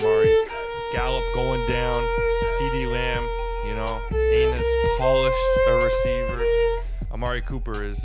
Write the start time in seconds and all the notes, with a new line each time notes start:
0.00 A4
0.48 A#4
4.10 A4
4.56 A#4
5.00 C5
6.36 A#4